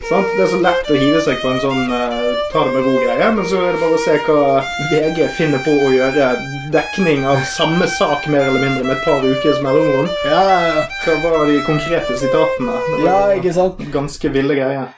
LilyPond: \new Staff \with { instrumentName = "violin" } { \time 4/4 \tempo 4 = 143 ais'4. c''8 d''4 dis''4 | f''8 dis''8 d''4 c''2 | ais'2. f''4 | g''1 |
gis''4 g''2. | f''4 e''4 d''4 c''4 | d''4 e''4 g''4 e''4~ | e''8 d''8 c''4 b'2 | }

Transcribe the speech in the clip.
Sant? Det er så lett å hive seg på en sånn uh, ta det med ro-greie, men så er det bare å se hva VG finner på å gjøre. Dekning av samme sak mer eller mindre med et par ukers mellomrom. Ja, ja, ja. Hva var de konkrete sitatene? Det var ja, ikke sant? ganske ville greier.